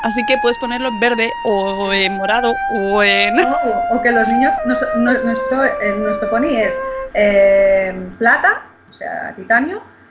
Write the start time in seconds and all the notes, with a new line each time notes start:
0.00 G#5
0.49 A#5
2.02 G5
3.05 F5
4.10 G5
4.57 D#5
5.06 C5
5.59 D5
6.60 C5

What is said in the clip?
Así que puedes ponerlo en verde o en morado o en. o que los niños, nuestro, nuestro pony es eh, plata, o sea, titanio,